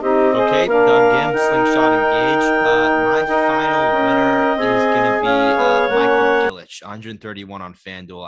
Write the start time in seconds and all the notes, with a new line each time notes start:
0.00 C4 D#4 G4 D#5
0.34 G#4 C5
0.65 A#3 D4 A#4 F5
1.33 D#4 G5
2.60 D#3
3.26 D#4 A#4 D#5
3.92 C#4
4.55 C4 G#4 G#5
5.21 C#4 C#5 F5
5.56 B3
5.88 A#3 C#4 F#5